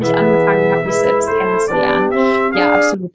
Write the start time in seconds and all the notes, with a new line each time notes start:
0.00 E3 B3 G#4 E5
0.85 G#3 E4 B4
1.26 A3 A4 C5
1.67 B3 D4 G4 D5
2.10 C4 E5
2.51 D4 G#4 D5 F5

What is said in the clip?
ich angefangen habe, mich selbst kennenzulernen. Ja, absolut,